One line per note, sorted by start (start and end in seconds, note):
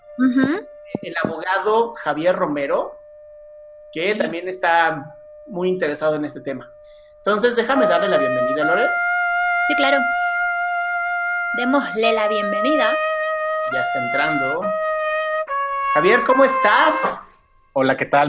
0.00 7.71 D5
7.74 8.60 D#5
8.60 12.02 F5
12.02 13.70 D#5
13.70 14.56 F5
14.61 15.47 D#5
15.48 16.29 C#5
16.29 17.15 C5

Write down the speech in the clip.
el abogado Javier Romero, que también está muy interesado en este tema. Entonces, déjame darle la bienvenida, Lore. Sí, claro. Démosle la bienvenida. Ya está entrando. Javier, ¿cómo estás? Hola, ¿qué tal?